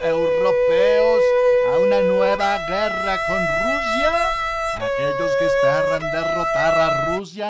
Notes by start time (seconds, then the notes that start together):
0.00 B4
2.39 E5
4.79 C#5
6.01 E5